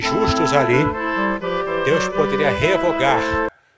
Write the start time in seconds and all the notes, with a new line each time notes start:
0.00 A2 C4 E4 A4
0.45 A3
0.69 D4 B4
0.92 E4 A4 C5
1.15 G3
1.40 F3 G4 B4 D5
1.65 E3 C5
1.89 F#3 F#4
2.11 G3 G4 B4
2.59 G#3 E4 E5
3.04 A3 A4 C5